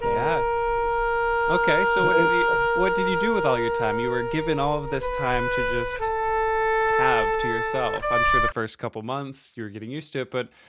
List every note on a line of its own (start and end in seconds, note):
0.00 5.00 A#4
5.00 5.99 B4
5.99 7.99 A4
8.01 8.51 D5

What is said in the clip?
So. Yeah. Okay, so what did you what did you do with all your time? You were given all of this time to just have to yourself. I'm sure the first couple months you were getting used to it, but